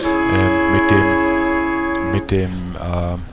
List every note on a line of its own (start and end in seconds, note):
0.00 2.30 C#3
0.00 2.26 E4
0.00 2.29 G#4
0.00 2.26 C#5